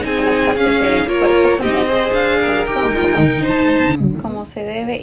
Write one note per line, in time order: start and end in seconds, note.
0.00 0.56 C4
0.00 0.53 D#4
0.00 1.08 G#4
0.00 0.55 G#5
0.55 1.06 C#4
0.55 0.83 C#4
0.55 1.08 F5
0.83 1.06 D#4
1.06 1.58 A#3
1.06 1.59 F4
1.06 1.60 A#4
1.06 1.61 C#5
1.58 2.10 C4
1.58 1.86 G4
1.58 2.13 D#5
1.64 1.88 D#4
1.86 2.67 G#4
1.86 2.39 C5
2.13 2.65 D4
2.13 2.65 F5
2.41 3.41 A#4
2.65 3.95 D#4
2.65 2.93 G4
2.65 3.44 G5
2.94 3.17 F4
3.17 3.95 D#4
3.41 3.94 C5
3.48 3.95 A5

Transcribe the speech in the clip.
a las partes del cuerpo como como son, como, se debe.